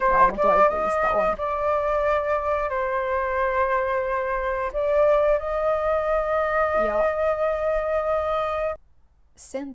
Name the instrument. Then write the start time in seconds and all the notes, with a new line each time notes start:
flute
0.00 C5
0.36 D5
0.68 D#5
1.37 D5
2.69 C5
4.72 D5
5.38 D#5